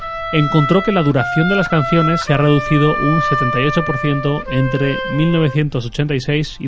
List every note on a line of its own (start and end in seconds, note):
0.00 1.11 E5
1.16 1.69 F5
1.69 2.24 E5
2.26 4.45 D5
4.45 5.57 C5